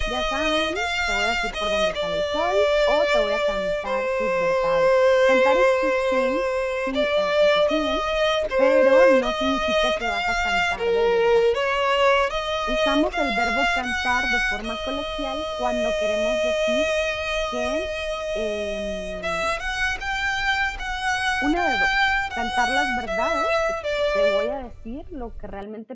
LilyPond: \new Staff \with { instrumentName = "violin" } { \time 4/4 \tempo 4 = 78 dis''4 f''4 dis''8 d''4.~ | d''4 c''2.~ | c''4 d''4 dis''4 c''4 | dis''4 f''4 ais'4 cis''4 |
dis''4 f''4 fis''4 dis''4~ | dis''1~ | dis''4 e''8 fis''8 g''4 fis''4 | g''4 fis''4 e''4 d''4 | }